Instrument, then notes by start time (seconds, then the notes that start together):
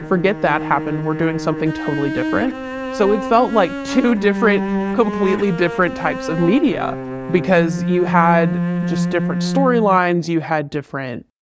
cello
0.00 D#3
1.66 D#4
2.50 C4
3.34 C#4
4.16 G3
4.97 G#3
5.41 A#3
5.83 C4
6.67 C3
7.50 F3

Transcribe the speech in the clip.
Forget that happened. We're doing something totally different. So it felt like two different, completely different types of media because you had just different storylines, you had different